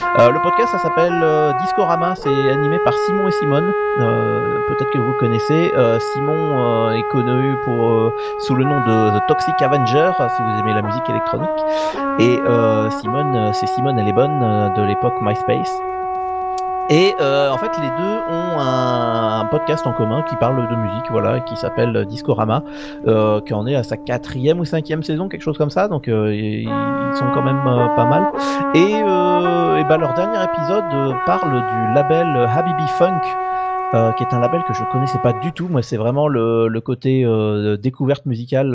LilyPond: \new Staff \with { instrumentName = "trombone" } { \time 4/4 \tempo 4 = 54 f'4 fis'4 gis'2~ | gis'2.~ gis'8. fis'16~ | fis'4.~ fis'16 e'8 dis'8 cis'4 fis'16~ | fis'2.~ fis'8. e'16~ |
e'2.~ e'8. d'16~ | d'1 | cis'4 d'8 cis'8 d'8 fis'8 e'4 | fis'1 | }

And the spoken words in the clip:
Euh, le podcast, ça s'appelle euh, Discorama, c'est animé par Simon et Simone. Euh, Peut-être que vous connaissez. Euh, Simon euh, est connu pour euh, sous le nom de The Toxic Avenger, euh, si vous aimez la musique électronique. Et euh, Simone, euh, c'est Simone, elle est bonne euh, de l'époque MySpace. Et euh, en fait, les deux ont un, podcast en commun qui parle de musique, voilà, qui s'appelle Discorama, euh, qui en est à sa quatrième ou cinquième saison, quelque chose comme ça. Donc euh, ils sont quand même pas mal. Et, et bah, leur dernier épisode parle du label Habibi Funk. Euh, qui est un label que je connaissais pas du tout. Moi, c'est vraiment le, le côté euh, découverte musicale.